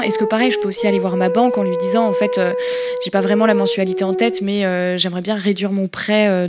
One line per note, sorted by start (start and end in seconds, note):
0.00 0.34 A4
0.38 0.73 G#4
0.76 1.06 A#4
1.06 3.13 B4
3.15 3.79 A#4
3.79 4.48 F#4